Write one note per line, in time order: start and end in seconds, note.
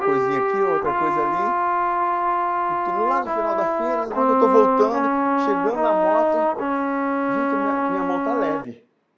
0.00 0.82 G4
0.84 3.25 F4
3.25 4.07 E4
4.14 4.91 C4
4.91 5.73 C#4
5.73 6.56 D#4
6.59 8.64 C#4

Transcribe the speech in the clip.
coisinha aqui, outra coisa ali. E lá no final da feira, hora que eu estou voltando, chegando na moto, gente, minha, minha mão tá leve.